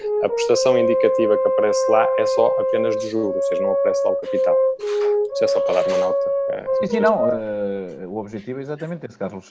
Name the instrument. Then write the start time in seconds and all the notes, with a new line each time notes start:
horn
0.00 G#4
0.28 A#4
0.50 C5
3.17 C#5
4.24 C5
4.79 G#4
5.28 C#5
6.64 C5
6.89 A#4
7.15 D#5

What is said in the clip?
a prestação indicativa que aparece lá é só apenas de juro, ou seja, não aparece lá o capital. Isso é só para dar uma nota. Eh, sim, sim, não. Uh, o objetivo é exatamente esse, Carlos.